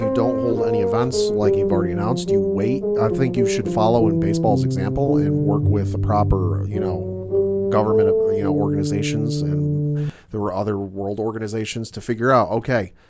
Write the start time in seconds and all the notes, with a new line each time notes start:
0.00 C4
0.55 A#3
1.11 G#3
1.42 G3
1.70 F3
2.26 G3
2.81 G#3
3.10 F3
3.35 G3
3.65 F3
3.97 E3
4.46 C3
5.05 D3
5.61 G2
6.73 F#3
7.30 G3
7.87 A3
8.40 D3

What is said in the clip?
You don't hold any events like you've already announced. You wait. I think you should follow in baseball's example and work with the proper, you know, government, you know, organizations and there were other world organizations to figure out, okay,